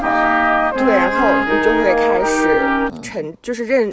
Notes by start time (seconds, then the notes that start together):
0.00 A#3 D#4 G4 D#5
0.71 G#3 C4 G#4 C5
1.11 C#4
1.45 D#3 D#4 A#4
1.85 A#3
2.19 D#4 G4
2.54 C#4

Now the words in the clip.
好吧，对，然后你就会开始沉，就是认。